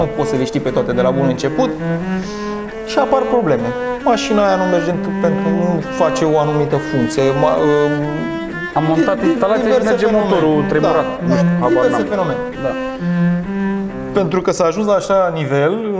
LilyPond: \new Staff \with { instrumentName = "cello" } { \time 4/4 \tempo 4 = 134 a4. gis8 fis8 e8 dis4 | e8 fis8 gis4 a2 | b4 cis'4 d'4 g4~ | g4 c'4 ais4 dis'4 |
c'4 d'4 e'4 f'8 e'8 | d'8 c'8 ais8 a8 ais8 a8 ais8 g8 | c'4 f4 d'4 b4 | c'4 f4 g4 c4 | }